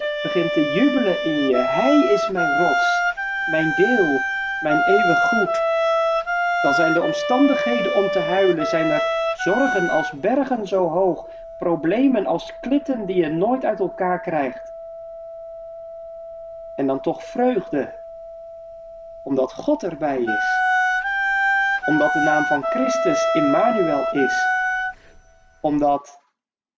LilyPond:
\new Staff \with { instrumentName = "clarinet" } { \time 4/4 \tempo 4 = 77 d''2 e''4 f''4 | g''2 f''4 e''4 | f''4 d''2 e''4 | fis''4 e''2.~ |
e''1~ | e''1~ | e''2 fis''4 g''4 | fis''4 e''2 fis''4 | }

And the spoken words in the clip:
begint te jubelen in je. Hij is mijn rots, mijn deel, mijn eeuwig goed. Dan zijn de omstandigheden om te huilen, zijn er zorgen als bergen zo hoog, problemen als klitten die je nooit uit elkaar krijgt. En dan toch vreugde, omdat God erbij is. Omdat de naam van Christus Immanuel is. Omdat,